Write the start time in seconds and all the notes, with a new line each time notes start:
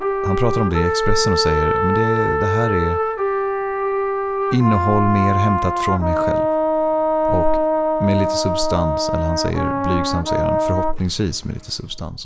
0.00 G4
0.73 A4
3.17 G4
4.59 F4
6.00 D#4
9.54 C#4
10.24 D#4